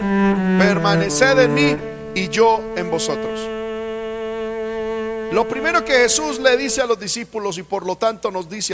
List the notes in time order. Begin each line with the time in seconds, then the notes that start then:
0.00 G3
0.36 F#3
0.72 E3
1.07 D3
1.79 A3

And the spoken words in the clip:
Permaneced en mí y yo en vosotros. Lo primero que Jesús le dice a los discípulos y por lo tanto nos dice